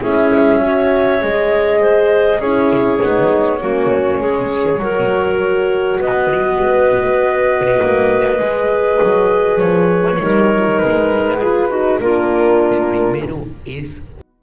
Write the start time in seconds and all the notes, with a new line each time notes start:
0.00 C#4 E4 G#4 E5
0.59 F#4 C#5
1.21 G#3 G#4 D#5
1.80 C5
2.38 C#4 E4 G#4 C#5
2.99 B3 D#4
3.60 A#3 C#4 F#4
4.19 G#3 G#4
4.79 F#3 F#4 A#4
6.00 B3 B4 D#5
7.82 A#3
8.39 G#3 G#4
9.02 F#3
9.58 F3 C#5
10.18 G3 D#4 A#4
10.78 G#3 B4
11.38 F4 G#4
11.69 D#4 F#4
12.00 A#3 D4 F4 A#4